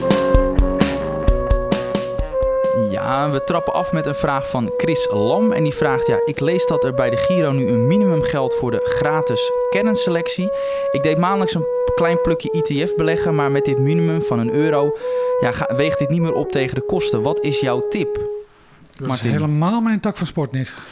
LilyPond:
\new Staff \with { instrumentName = "horn" } { \time 4/4 \tempo 4 = 104 c''4 cis''2. | c''4 cis''2. | b'2 ais'4 b'4 | cis''4 b'4. ais'8 b'4~ |
b'2 cis''4. a'8 | b'4. a'8 gis'2~ | gis'4 a'4 b'4 cis''4 | b'8 fis'8 gis'2. | }